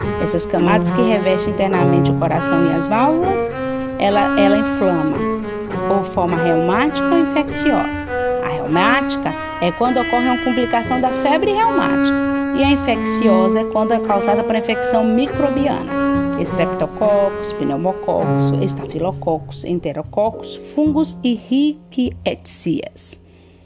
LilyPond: \new Staff \with { instrumentName = "double bass" } { \time 4/4 \tempo 4 = 102 gis4 f8 fis8 gis4 cis4 | cis'4 c'8 ais8 c'4 cis'4~ | cis'8. a8 gis8 fis4 b4 cis'16~ | cis'8. d'4 b4 cis'4 dis'16~ |
dis'8. e'2 c'4 cis'16~ | cis'2 a2 | ais4 b4 c'4 cis'4 | fis4 gis2 cis4 | }